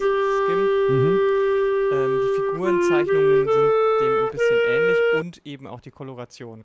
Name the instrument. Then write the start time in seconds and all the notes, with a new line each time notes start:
clarinet
0.00 G4
2.62 F4
3.05 G4
3.44 A4
4.36 A#4